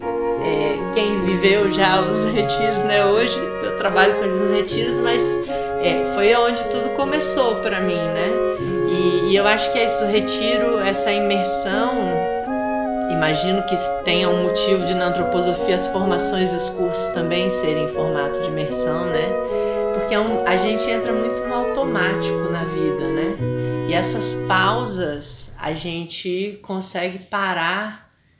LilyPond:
<<
  \new Staff \with { instrumentName = "flute" } { \time 4/4 \tempo 4 = 77 ais'4 cis''4 dis''4 f''8 fis''8 | dis''2 cis''4 f''4~ | f''4 dis''2 cis''4 | f''4 dis''4 f''4 fis''4 |
gis''8 fis''8 f''4 dis''4 f''4 | fis''4. e''8 dis''4 cis''4 | dis''4 e''4 fis''8 e''8 dis''4 | cis''2 b'2 | }
  \new Staff \with { instrumentName = "horn" } { \time 4/4 f'4 ais'4. c''8 cis''4~ | cis''4 c''4 gis'4 cis''4~ | cis''2 c''4 gis'4 | cis''4 dis''4 cis''2 |
dis''4. cis''8 c''4 cis''4~ | cis''4 b'8 ais'8 b'4 cis''4 | b'2 cis''4. b'8~ | b'4 ais'4 fis'2 | }
  \new Staff \with { instrumentName = "viola" } { \time 4/4 cis'2 fis'4 gis'4 | ais'4 gis'8 fis'8 f'4 gis'4 | ais'2 gis'8 fis'8 f'4 | gis'2. ais'4 |
gis'1 | cis'4 fis'2.~ | fis'4 gis'4 fis'4. gis'16 a'16 | gis'4 fis'8 e'8 dis'2 | }
  \new Staff \with { instrumentName = "tuba" } { \time 4/4 ais8 gis8 fis8 f8 dis4 cis4 | fis4 gis4 cis4 cis'8 c'8 | ais8 gis8 fis4 gis4 cis4 | cis'4 c'4 cis'4 c'8 ais8 |
c'4 cis'4 gis4 cis'8 b8 | ais8 gis8 fis4 b4 ais4 | b8 ais8 gis4 ais4 b4 | e4 fis4 b,2 | }
>>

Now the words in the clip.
é, quem viveu já os retiros, né? Hoje eu trabalho com eles nos retiros, mas é, foi onde tudo começou para mim, né? E, e eu acho que é isso, o retiro, essa imersão Imagino que tenha um motivo de na antroposofia as formações e os cursos também serem em formato de imersão, né? Porque é um, a gente entra muito no automático na vida, né? E essas pausas a gente consegue parar